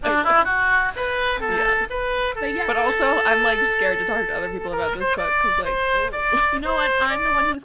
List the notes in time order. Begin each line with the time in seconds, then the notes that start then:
0.02 D4
0.23 E4
0.44 F#4
0.96 B4
1.40 A4
1.90 B4
2.35 A4
4.71 A#4
5.00 C5
5.17 D5
5.64 C5
6.12 D5
6.64 C5
7.08 D5